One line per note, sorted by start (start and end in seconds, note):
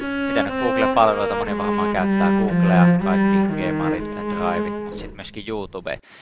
0.00 0.48 C#4
0.48 0.97 C4
0.97 1.46 A#3
1.46 1.96 G#3
1.98 2.48 G3
2.50 2.99 F3
2.99 3.49 G3
3.49 3.99 D#3
3.99 4.99 G#3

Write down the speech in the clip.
miten nyt Googlen palveluita moni varmaan käyttää Googlea, kaikki Gmailit, Driveit, mutta sitten myöskin YouTube.